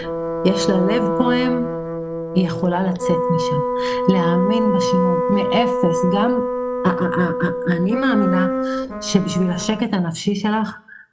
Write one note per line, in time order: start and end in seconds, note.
0.00 2.95 E3
2.97 7.88 B3
7.88 8.86 C4
8.88 9.84 G#3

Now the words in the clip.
יש לה לב פועם, היא יכולה לצאת משם. להאמין בשינוי, מאפס, גם אני מאמינה שבשביל השקט הנפשי שלך,